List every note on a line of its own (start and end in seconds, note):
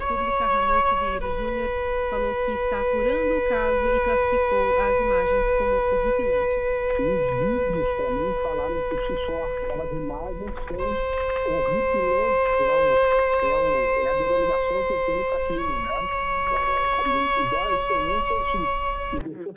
0.00 1.20 C#5
1.20 10.78 B4
10.78 15.58 C5
15.58 19.18 C#5